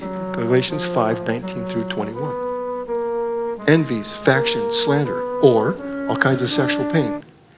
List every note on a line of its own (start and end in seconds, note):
0.00 0.68 F#3
0.68 1.40 F3
1.41 2.13 F#3
2.13 2.85 B3
2.87 3.57 A#3
3.57 4.29 G#3
4.32 5.03 A#3
5.03 5.75 B3
5.77 6.49 C#4
6.49 7.21 D4